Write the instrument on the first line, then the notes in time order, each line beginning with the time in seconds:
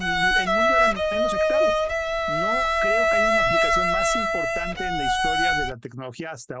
violin
0.00 F#5
0.46 E5
0.95 D#5
1.89 E5
4.76 F#5